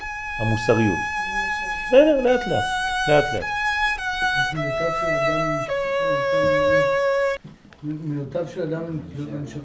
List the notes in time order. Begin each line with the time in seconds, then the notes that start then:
0.00 G#5
2.26 F#5
3.41 G#5
3.97 F#5
4.56 E5
5.68 C#5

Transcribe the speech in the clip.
המוסריות. בסדר, לאט לאט, לאט לאט. מילותיו של אדם, לא, מילותיו של אדם הן